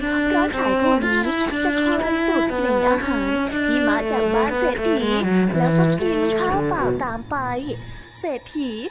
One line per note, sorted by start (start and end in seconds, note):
0.00 0.50 D4
0.52 1.02 C4
1.02 1.25 F4
1.25 1.50 E4
1.50 2.00 D4
2.03 2.49 E4
2.49 2.99 B3
3.00 3.50 C#4
3.51 3.99 D4
3.99 4.49 A3
4.49 4.74 B3
4.77 5.01 A3
5.01 5.23 G#3
5.23 5.48 F#3
5.52 5.98 E3
5.98 6.48 A3
6.52 6.75 D3
6.75 7.00 B2